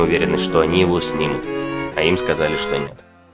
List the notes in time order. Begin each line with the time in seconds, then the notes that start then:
0.00 F#3 A3 C#4 F#4
0.48 E3 A#3
0.93 D#3 B3 F#4 B4
1.42 C#3 E4 G#4 C#5
1.69 A#4
1.92 B2 F#4 B4 D#5
2.36 G#3 F5
2.43 G#4